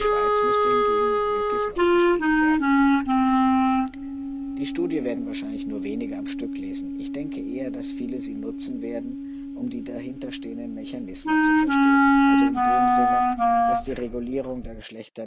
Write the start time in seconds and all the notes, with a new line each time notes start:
0.00 G#4
1.76 F4
2.19 D#4
2.59 C#4
3.05 C4
3.87 C#4
11.24 D#4
11.66 C#4
12.52 B3
13.37 A#3